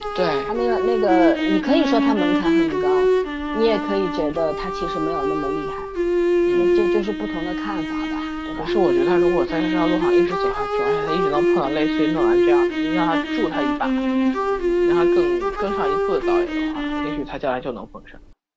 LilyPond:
\new Staff \with { instrumentName = "viola" } { \time 4/4 \tempo 4 = 111 gis'4 fis'4 e'8 dis'8 cis'4 | d'8 e'8 fis'4 d'2 | g'2. f'4~ | f'4 dis'2. |
f'4. dis'4 f'8 g'8 gis'8~ | gis'8 g'8 f'8 dis'4 f'4 dis'8~ | dis'16 d'16 dis'8 d'8 c'4 g'8 f'4~ | f'8 g'16 gis'16 g'4 f'8 dis'8 d'4 | }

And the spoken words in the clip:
对他那个那个，你可以说他门槛很高，你也可以觉得他其实没有那么厉害。嗯，这就是不同的看法吧，对吧？可是我觉得他如果在这条路上一直走下去，而且他一直能碰到类似于诺兰这样能让他助他一把，让他更更上一步的导演的话，也许他将来就能封神了。